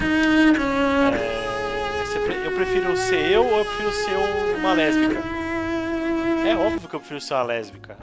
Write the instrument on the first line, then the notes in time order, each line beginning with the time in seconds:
cello
0.00 D#4
0.57 C#4
1.16 G#4
2.31 F#4
3.41 G#4
4.54 D#4
5.13 E4